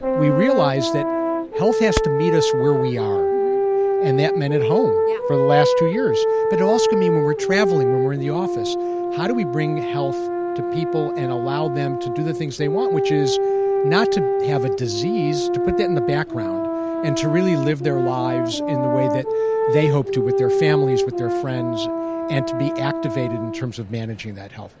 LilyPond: \new Staff \with { instrumentName = "horn" } { \time 4/4 \tempo 4 = 81 c'4 e'4 a'2 | g'2 a'4 b'4 | a'2 g'4 f'4~ | f'1~ |
f'4 g'2. | f'2 e'2 | f'8 e'8 d'4 a'4 g'4~ | g'8 f'8 e'2. | }